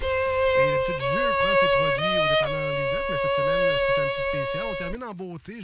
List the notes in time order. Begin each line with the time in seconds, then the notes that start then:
0.01 C5
0.99 C#5
1.98 D#5
2.44 C#5